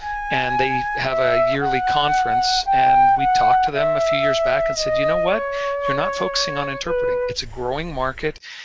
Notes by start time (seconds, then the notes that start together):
0.00 G#5
1.03 E5
1.58 F#5
2.64 G5
3.16 F#5
3.73 E5
4.75 D#5
5.28 C#5
6.84 B4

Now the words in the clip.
And they have a yearly conference and we talked to them a few years back and said you know what? You're not focusing on interpreting. It's a growing market